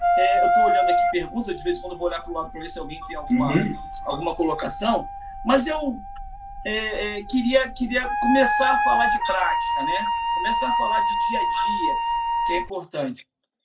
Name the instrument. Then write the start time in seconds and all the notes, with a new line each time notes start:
flute
0.00 F5
1.11 G5
8.03 G#5
9.19 A#5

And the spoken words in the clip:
É, eu estou olhando aqui perguntas, de vez em quando eu vou olhar para o lado para ver se alguém tem alguma, uhum. alguma colocação, mas eu é, é, queria, queria começar a falar de prática, né? Começar a falar de dia a dia, que é importante.